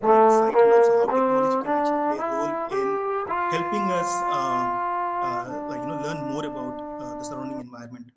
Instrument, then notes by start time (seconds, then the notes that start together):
trombone
0.02 A3
0.53 A#3
1.10 C4
1.64 D4
2.17 E4
2.71 G4
3.28 F4
5.45 D4